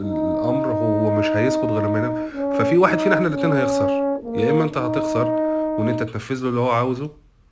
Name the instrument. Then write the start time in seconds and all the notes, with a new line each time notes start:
horn
0.00 D#4
2.31 C#4
2.80 D#4
3.27 C#4
4.23 A#3
4.69 D#4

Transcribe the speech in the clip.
ال- الامر هو مش هيسكت غير لما ينفذ ففي واحد فينا إحنا الاتنين هيخسر. يا اما انت هتخسر وان انت تنفذ له اللي هو عاوزه